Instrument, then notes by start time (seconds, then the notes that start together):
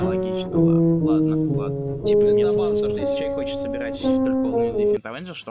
tuba
0.00 F#3
0.53 E3
1.00 D#3
1.47 C#3
2.02 G#3
2.98 C#4
4.02 C4
4.52 A#3
4.72 G#3